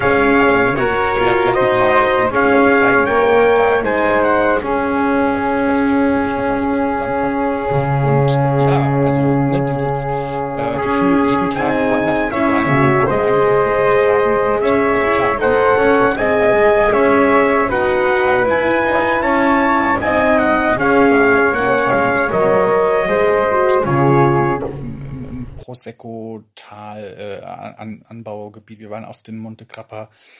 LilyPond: <<
  \new Staff \with { instrumentName = "trumpet" } { \time 4/4 \tempo 4 = 78 f''4 cis''4 dis''4 f''4 | g''4 gis''8 fis''8 f''2~ | f''1~ | f''2 gis'4 gis''4 |
e''4 dis''2 e''4 | fis''4 gis''4 e''4 fis''4 | gis''4 a''4 gis''8 fis''8 f''4 | fis''8 f''8 dis''2 cis''4 | }
  \new Staff \with { instrumentName = "flute" } { \time 4/4 cis''4 ais'4 c''4 cis''4~ | cis''4 c''4 gis'2~ | gis'1~ | gis'1 |
cis''4 c''2 cis''4 | c''8 cis''8 dis''4 cis''4 b'4~ | b'4 cis''4 dis''4 cis''4~ | cis''2 c''4 gis'4 | }
  \new Staff \with { instrumentName = "horn" } { \time 4/4 gis'4 fis'2 gis'4 | ais'4 dis'4 cis'2~ | cis'1~ | cis'2. dis'4 |
e'8 fis'8 gis'2. | a'4 gis'2 fis'4 | e'2 dis'4 gis'4 | cis'4 ais'4 gis'8 fis'8 f'4 | }
  \new Staff \with { instrumentName = "double bass" } { \time 4/4 cis'4 fis'8 f'8 dis'4 cis'4 | ais4 gis4 cis'2~ | cis'2 cis2~ | cis2 cis'4 c'4 |
cis'8 cis8 gis2 cis'8 e'8 | dis'8 cis'8 c'8 gis8 cis'4 dis'4 | e'8 dis'8 cis'4 c'4 cis'4 | ais8 gis8 fis4 gis4 cis4 | }
>>